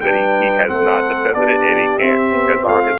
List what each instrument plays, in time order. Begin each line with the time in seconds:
0.00 tuba G3, trombone D4, horn B4, trumpet G5
0.66 tuba A3, trombone C4, horn A4, trumpet F#5
1.33 tuba B3, trombone D4, horn G4, trumpet D5
1.98 trombone C4, tuba C4, trumpet E5
2.31 tuba B3
2.62 tuba A3, horn F4, trumpet F5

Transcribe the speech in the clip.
that he, he has not defended it and he can't because on his